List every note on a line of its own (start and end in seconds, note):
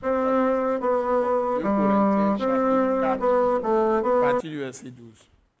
0.02 0.80 C4
0.80 1.60 B3
1.63 2.38 G3
2.38 3.18 C4
3.19 3.59 B3
3.62 4.02 A3
4.02 4.40 B3